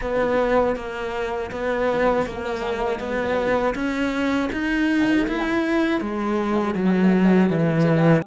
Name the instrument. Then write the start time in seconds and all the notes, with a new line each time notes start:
cello
0.01 B3
0.75 A#3
1.51 B3
2.26 A#3
2.99 B3
3.74 C#4
4.52 D#4
5.27 E4
6.00 G#3
6.75 F#3
7.50 E3